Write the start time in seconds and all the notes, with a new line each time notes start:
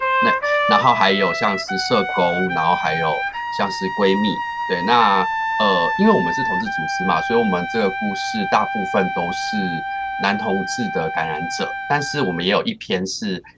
0.00 C5
0.41 D5
0.81 E5
1.67 F#5
2.48 G5
3.33 A#5
4.99 A5
6.64 G5